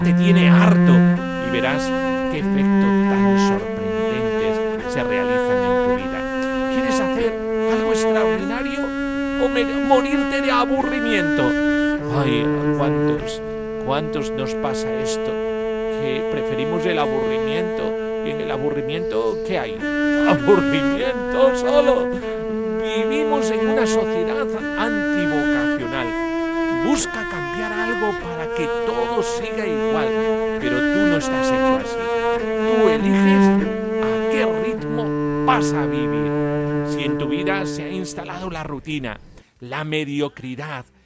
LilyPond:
\new Staff \with { instrumentName = "cello" } { \time 4/4 \tempo 4 = 50 f4 c'4 g4 a4 | b4 c'4 a4 cis'4~ | cis'4 d'4 d4 a4~ | a1~ |
a8 d'8 cis'8 b4 a4.~ | a8 d'4 e'4 f'4 ais8~ | ais8 a4 d'8 c'8 ais8 a8 g8 | a4 d2. | }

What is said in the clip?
te tiene harto, y verás qué efectos tan sorprendentes se realizan en tu vida. ¿Quieres hacer algo extraordinario o morirte de aburrimiento? Ay, ¿cuántos, cuántos nos pasa esto? Que preferimos el aburrimiento. Y en el aburrimiento, ¿qué hay? aburrimiento solo. Vivimos en una sociedad antivocacional. Busca cambiar algo para que todo siga igual, pero tú no estás hecho así. Tú eliges a qué ritmo vas a vivir. Si en tu vida se ha instalado la rutina, la mediocridad,